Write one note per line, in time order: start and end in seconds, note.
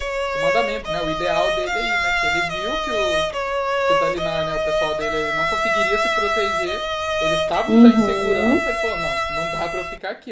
0.00 0.83 C#5
0.84 1.66 D#5
1.66 2.49 F5
2.49 3.32 D#5
3.33 4.16 C#5
4.17 5.00 D#5
5.00 6.66 E5
6.66 7.49 D#5
7.53 9.98 E5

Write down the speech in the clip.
o mandamento, né? O ideal dele aí, né? Que ele viu que o, que o Dalinar, né? O pessoal dele não conseguiria se proteger. Eles estavam uhum. já em uhum. segurança. Ele falou: não, não dá pra eu ficar aqui.